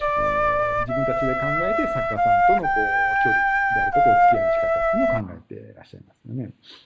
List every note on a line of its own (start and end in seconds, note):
0.00 0.87 D5
0.87 2.15 E5
2.15 2.59 F5
2.61 3.92 G5
3.92 4.33 F5
4.33 5.20 E5